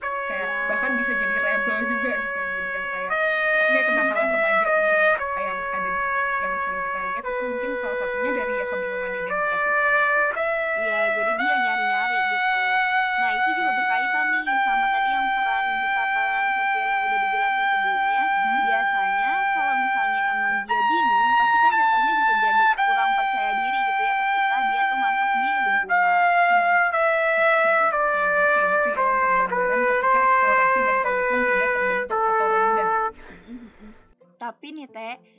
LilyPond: \new Staff \with { instrumentName = "trumpet" } { \time 4/4 \tempo 4 = 58 cis''2. dis''4 | e''8 dis''8 cis''2 b'4~ | b'4 d''4 e''4 fis''4~ | fis''2 g''2~ |
g''1 | ais''4 a''4 g''2~ | g''4 f''4 e''4 d''4 | c''8 b'8 c''4 b'4 a'4 | }